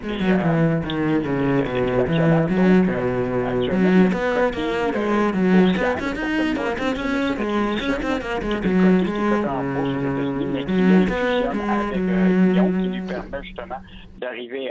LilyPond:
\new Staff \with { instrumentName = "cello" } { \time 4/4 \tempo 4 = 146 gis8 fis8 e4 dis4 cis4 | b,4 e4 fis4 b,4~ | b,4 fis4 b4 ais4 | gis4 fis4 b8 cis'8 dis'4 |
ais8 c'8 cis'4 gis4 cis'8 c'8 | ais8 gis8 fis4 gis4 cis4~ | cis2 fis4 b4 | gis4 fis2. | }